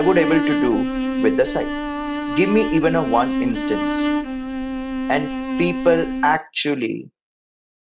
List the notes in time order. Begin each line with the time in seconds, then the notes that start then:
0.00 D4
0.71 C4
1.45 D4
2.81 C4
3.55 D4
4.24 C4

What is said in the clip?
would able to do with the sight give me even a one instance and people actually